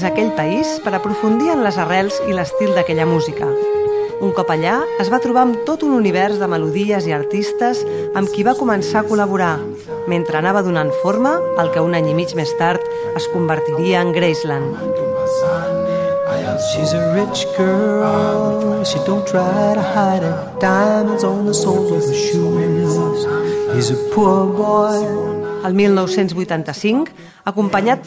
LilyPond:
\new Staff \with { instrumentName = "horn" } { \time 4/4 \tempo 4 = 73 dis'4 gis'4. cis''8 c''8 ais'8 | gis'4 ais'2 gis'4~ | gis'1 | ais'4 c''2 ais'4~ |
ais'2 c''4 cis''4 | dis''4 cis''2.~ | cis''4 b'8 ais'8 gis'2~ | gis'2.~ gis'8 fis'8 | }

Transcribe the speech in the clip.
a aquell país per aprofundir en les arrels i l'estil d'aquella música. Un cop allà, es va trobar amb tot un univers de melodies i artistes amb qui va començar a col·laborar, mentre anava donant forma al que un any i mig més tard es convertiria en Graceland. She's a rich girl, she don't try to hide it. Diamonds on the soles of her shoes. He's a poor boy. El 1985, acompanyat